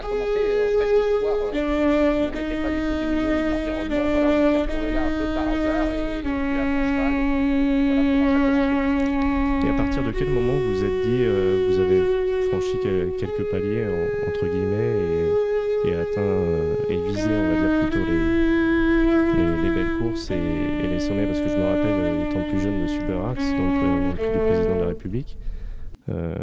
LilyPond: \new Staff \with { instrumentName = "viola" } { \time 4/4 \tempo 4 = 77 gis'2 d'4 dis'4~ | dis'4 d'4 dis'2 | cis'1~ | cis'4 fis'2.~ |
fis'4 gis'2.~ | gis'2 dis'4 e'4~ | e'2 d'2~ | d'2 cis'4 a4 | }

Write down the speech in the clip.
a commencé. En fait, l'histoire, nous, on n'était pas du tout du milieu ni de l'environnement. Voilà, on s'est retrouvé là un peu par hasard et il y a eu un bon cheval. Et puis, voilà comment ça a commencé. Et à partir de quel moment vous vous êtes dit, euh, vous avez franchi quel- quelques paliers en- entre guillemets et, atteint euh, et visé, on va dire plutôt les les, les belles courses et, les sommets? Parce que je me rappelle euh, étant plus jeune de Suberax dans le dans le prix du président de la République.